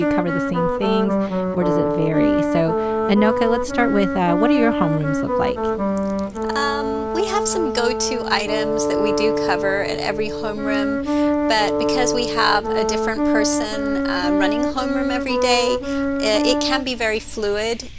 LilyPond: \new Staff \with { instrumentName = "bassoon" } { \time 4/4 \tempo 4 = 114 d'8 cis'8 b8 a8 g8 fis8 d4 | d'4 a4 b4 cis'4 | d'4. cis'8 b8 a8 g4 | a1 |
d1 | cis'4 d'4 d2 | a4 d'4 cis'4 d'4 | cis'4 b4 cis'4 d'4 | }